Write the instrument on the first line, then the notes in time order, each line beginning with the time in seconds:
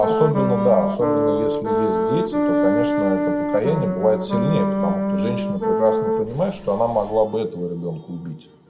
bassoon
0.00 A3
0.32 G3
0.99 D3
1.63 A3
2.30 D4
3.63 F#3
4.28 G3
5.59 A3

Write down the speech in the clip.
Особенно, да, особенно если есть дети, то, конечно, это покаяние бывает сильнее, потому что женщина прекрасно понимает, что она могла бы этого ребенка убить.